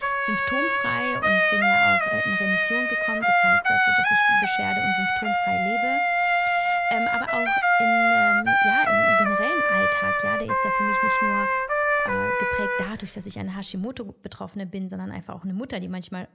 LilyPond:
\new Staff \with { instrumentName = "trumpet" } { \time 4/4 \tempo 4 = 149 cis''2. dis''4 | f''4 dis''2. | f''4 fis''4 gis''4 fis''4~ | fis''4 f''2.~ |
f''2 e''8 g''8 f''4~ | f''4 g''4 e''4 d''4~ | d''2 c''2~ | c''4 d''4 b'2 | }